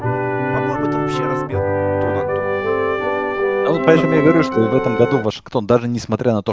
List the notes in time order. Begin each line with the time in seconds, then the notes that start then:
0.00 B2 D4 G4 B4
0.37 C3
0.73 D3 F#4 A4
1.11 C4
1.48 G2 B3 D4 G4
2.23 G3 G4 D5
2.61 A3 C4
2.98 B3 D4
3.37 G3 B3
3.73 C4 E5
4.50 F#3 A4 F#5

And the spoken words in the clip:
по-моему, это вообще размен то на то. Ну вот И поэтому я говорю, что в этом году Вашингтон, даже несмотря на то,